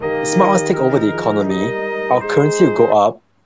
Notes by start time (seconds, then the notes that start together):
0.00 D#3 A#3 G4 D#5
0.73 D#4 A#4
1.08 F3 G#4
1.45 G3 A#4 D#5
2.20 G#3 G#4 C5